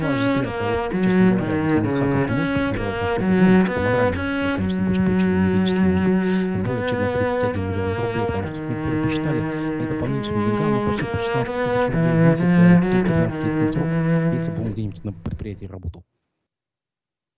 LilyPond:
\new Staff \with { instrumentName = "cello" } { \time 4/4 \tempo 4 = 131 cis'4 ais4 fis4 dis4 | cis4 cis'4 ais4 fis4 | b4 cis'4 fis2~ | fis2~ fis8 b4.~ |
b8 ais2 dis4.~ | dis2 gis2 | ais4 b4 e4 f4 | fis8 e8 dis4 e2 | }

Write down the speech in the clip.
ваш взгляд, а вот, честно говоря, господин Исхаков может претендовать на что-то, ну, по моральным, конечно, больше причинам, юридическим, может быть, более чем на 31 миллион рублей, потому что тут некоторые посчитали, это по нынешним деньгам, ну, почти по 16 тысяч рублей в месяц за тот 13-летний срок, если бы он где-нибудь на предприятии работал.